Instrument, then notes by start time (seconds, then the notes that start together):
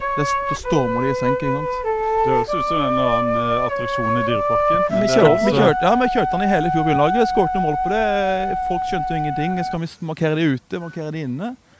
flute
0.00 C#5
0.63 B4
1.84 A4
2.47 D5
3.69 C#5
4.28 D5
4.89 E5
5.50 F#5